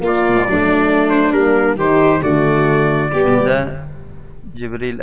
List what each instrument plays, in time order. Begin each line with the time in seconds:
0.00 tuba A#3, horn A#3, violin F4
0.06 trumpet D5
0.46 tuba F#3, horn A3, violin D4
1.10 trumpet C5
1.32 tuba G3, horn A#3, trumpet A#4
1.75 tuba D#3, horn D#4, violin G4, trumpet C5
2.21 tuba D3, horn A3, violin F#4, trumpet D5
3.11 tuba G3, horn B3, violin G4